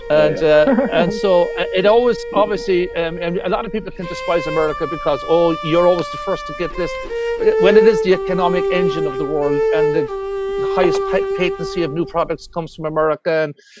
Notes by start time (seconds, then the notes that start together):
0.00 A#4
4.02 C5
4.69 D5
6.74 C5
7.09 A#4
7.39 A4
8.10 G4
9.41 A4
10.07 G4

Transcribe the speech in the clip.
And yeah. uh, and so uh, it always obviously um, and a lot of people can despise America because oh you're always the first to get this when it is the economic engine of the world and the highest patency of new products comes from America, and